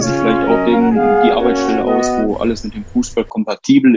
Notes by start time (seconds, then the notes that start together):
0.00 C#3 C#4 F4 C#5
0.45 F#3 A#4 D#5
0.71 F5
0.79 F#5
0.90 G#3 B3 G#4 F5
1.36 A#3 C#4 F#4 C#5
1.82 B3 D#5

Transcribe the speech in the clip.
sich vielleicht auch den, die Arbeitsstelle aus, wo alles mit dem Fußball kompatibel